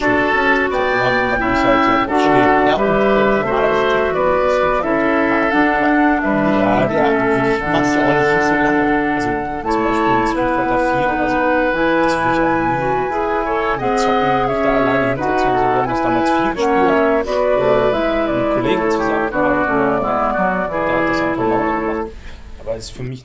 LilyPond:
<<
  \new Staff \with { instrumentName = "flute" } { \time 4/4 \tempo 4 = 87 a''4 g''2 fis''4 | e''2 d''4 e''4 | fis''4 e''2 fis''4~ | fis''2 a''4 fis''4~ |
fis''4 gis''2. | fis''4 e''4 fis''4 gis''4 | fis''8 e''8 d''4 e''8 d''8 cis''4 | d''2. cis''4 | }
  \new Staff \with { instrumentName = "oboe" } { \time 4/4 a'4 d''4 e''4 a'4 | b'4 c''4 b'4 a'4~ | a'4 b'4 a'2~ | a'2 cis''4 b'4~ |
b'2.~ b'8 cis''8 | dis''4 cis''4 b'8 a'8 b'4 | cis''4 b'2 a'8 g'8 | fis'4 e'8 fis'8 gis'4 a'4 | }
  \new Staff \with { instrumentName = "clarinet" } { \time 4/4 fis'2 e'4 fis'4 | g'4 fis'2 e'4 | d'2 cis'4 d'4~ | d'2 e'2 |
dis'4 e'4. fis'8 gis'8 a'8 | gis'2 fis'4 e'4 | cis'4 fis'4 e'2 | d'8 cis'8 b4 e'2 | }
  \new Staff \with { instrumentName = "bassoon" } { \time 4/4 d'8 cis'8 b4 cis'4 d'4 | g4 a4 b4 cis'4 | d'4 g4 a4 d4~ | d2 a4 b4~ |
b4 e2 e'4 | c'4 cis'4 dis'4 e'4 | ais4 b8 a8 gis4 a4 | b8 a8 gis8 fis8 e4 a4 | }
>>